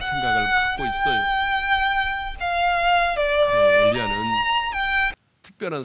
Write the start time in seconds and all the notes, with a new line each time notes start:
0.00 F#5
0.77 G5
2.40 F5
3.16 D5
3.94 A#5
4.72 G5